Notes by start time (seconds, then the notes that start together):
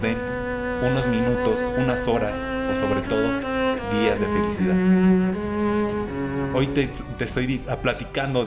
0.00 B3
2.28 C4
3.06 C#4
3.42 C4
3.77 A#3
4.16 G#3
4.59 F#3
5.33 G#3
6.07 C#3